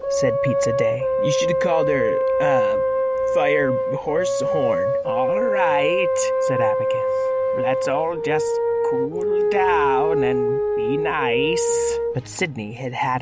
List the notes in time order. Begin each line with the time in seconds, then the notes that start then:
0.00 C#5
0.98 C5
4.06 C#5
5.04 C5
8.12 A#4
9.11 G#4
11.17 A#4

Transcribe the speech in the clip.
said Pizza Day. You should have called her, uh, Fire Horse Horn. All right, said Abacus. Let's all just cool down and be nice. But Sydney had had